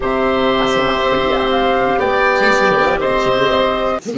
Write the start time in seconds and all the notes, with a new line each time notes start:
0.00 C3 G4 C5 E5
1.02 C4
1.50 F5
1.97 B3 D5 G5
2.99 C4 C5 D#5